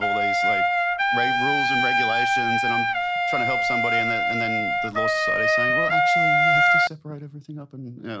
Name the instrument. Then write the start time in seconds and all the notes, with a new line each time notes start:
trumpet
0.00 F5
0.98 G5
2.93 F5
4.94 D#5
5.90 F5